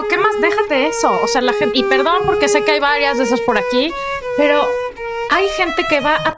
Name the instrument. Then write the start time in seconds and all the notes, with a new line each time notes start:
violin
0.00 G#4
0.70 A#4
1.41 G#4
1.76 G4
2.10 G#4
2.86 A#4
3.48 B4
3.89 C#5
4.21 B4
4.96 A#4
5.30 D#5
5.65 E5
5.98 D#5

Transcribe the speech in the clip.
o qué más, déjate eso. O sea, la gente, y perdón porque sé que hay varias de esas por aquí, pero hay gente que va a